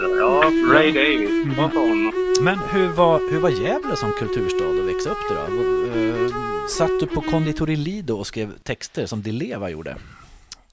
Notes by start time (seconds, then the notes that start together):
0.00 F#4
0.42 E4
0.83 D#4
1.26 E4
1.50 D#4
1.70 E4
2.11 F#4
2.55 G#4
2.98 F#4
3.82 G#4
4.24 F#4
5.06 G#4
5.47 F#4
5.93 E4
6.14 F#4
6.30 G#4
6.75 F#4
7.10 E4
7.19 D#4